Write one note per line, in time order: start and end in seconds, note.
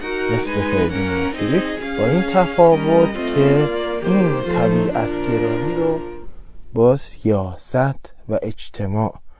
0.00 0.44 D#4
0.00 0.45 F#4
0.00 0.46 A#4
0.00 0.44 F#5
0.44 0.88 G#3
0.44 0.89 D#4
0.44 0.90 B4
0.44 0.89 G#5
0.88 1.32 A#3
0.88 1.32 C#4
0.88 1.34 A#4
0.88 1.33 F#5
1.32 1.77 C4
1.32 1.77 D#4
1.32 2.69 G#4
1.32 1.79 D#5
1.79 3.12 C#4
1.79 2.70 C#4
1.79 2.69 F5
2.70 3.15 G3
2.70 3.14 A#4
2.70 3.56 D#5
3.14 3.56 A3
3.14 3.58 C4
3.14 4.00 F4
3.56 4.01 A#3
3.56 4.46 A#3
3.56 4.01 D5
4.00 4.45 D#3
4.00 4.44 G4
4.00 4.91 C5
4.44 4.89 F3
4.44 4.91 A3
4.44 4.66 F4
4.67 4.87 D#4
4.87 6.22 A#2
4.87 6.25 F3
4.87 6.21 D4
4.87 6.24 A#4